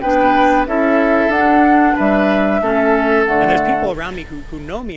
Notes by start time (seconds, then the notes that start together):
0.00 B3 D4 B4 G5
0.66 C#4 E4 A4 E5
1.28 D4 F#5
1.95 G3 B4 E5
2.61 A3 C#4 A4
3.24 D3 A3 F#5